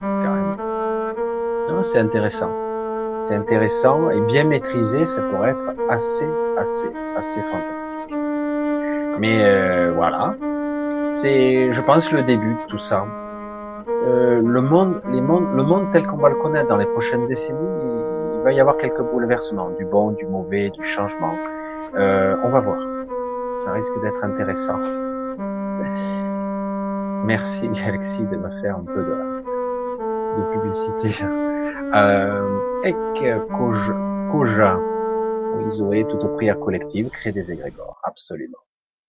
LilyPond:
\new Staff \with { instrumentName = "bassoon" } { \time 4/4 \tempo 4 = 52 g8 a8 ais4 a4 ais4 | c'4 ais4 dis'4 d'4 | c'4 d'4 dis'4 gis4 | ais8 gis8 g4 ais4 dis4~ |
dis2 dis'4 c'4 | b4 c'4 g2~ | g4 c'8 b8 a4 d'8 cis'8 | b8 a8 g4 a4 d4 | }